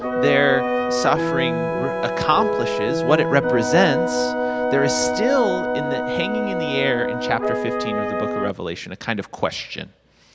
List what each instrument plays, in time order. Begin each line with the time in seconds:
0.00 tuba B3, trombone F#4, horn B4, trumpet D#5
1.13 tuba E3, trombone E4, trumpet G#5
1.73 tuba F#3
2.33 tuba G#3
2.84 tuba E3
3.41 tuba B3, trombone D#4, trumpet F#5
7.39 trombone G#4, trumpet D#5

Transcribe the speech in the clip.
their suffering re- accomplishes, what it represents, there is still in the, hanging in the air in chapter 15 of the book of Revelation a kind of question.